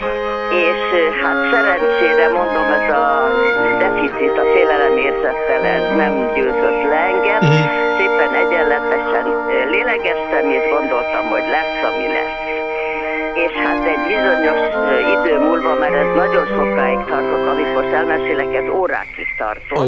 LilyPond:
<<
  \new Staff \with { instrumentName = "oboe" } { \time 4/4 \tempo 4 = 102 dis''2 f''4 g''4 | gis''4 f''2 dis''4~ | dis''4 g''2 f''4~ | f''1~ |
f''4 g''2.~ | g''2. gis''8 g''8~ | g''4 f''4 dis''4 d''4~ | d''8 c''2.~ c''8 | }
  \new Staff \with { instrumentName = "horn" } { \time 4/4 c''2 cis''2 | c''4 ais'4. gis'8 g'4~ | g'4 ais'2.~ | ais'1~ |
ais'1~ | ais'1 | dis''4. d''4 c''4. | b'4 g'2. | }
  \new Staff \with { instrumentName = "trombone" } { \time 4/4 gis'2. ais'4 | dis'4. c'8 d'4 ais4~ | ais4 dis'2 d'4~ | d'1~ |
d'4 dis'2.~ | dis'2. f'4 | dis'8 d'8 c'8 d'8 dis'8 g'8 gis'4 | g'8 f'8 e'2. | }
  \new Staff \with { instrumentName = "bassoon" } { \time 4/4 gis2 cis'4 ais4 | gis4 ais4 ais,4 dis4~ | dis4. f8 g8 gis8 ais4~ | ais1~ |
ais4 dis2.~ | dis2 dis'4 d'4 | c'8 ais8 a8 b8 c'4 f4 | g4 c2. | }
>>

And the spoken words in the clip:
és hát szerencsére mondom, ez a deficit, a érzettel, ez nem győzött le engem. Uh-huh. Szépen egyenletesen lélegeztem, és gondoltam, hogy lesz, ami lesz. És hát egy bizonyos idő múlva, mert ez nagyon sokáig tartott, amit most elmesélek, ez órákig tartott.